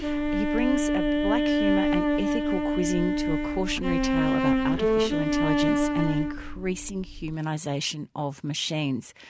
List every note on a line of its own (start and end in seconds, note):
0.00 3.82 D4
3.82 4.77 C4
4.78 5.09 A3
5.09 6.37 D4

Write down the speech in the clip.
He brings a black humour and ethical quizzing to a cautionary tale about artificial intelligence and the increasing humanisation of machines,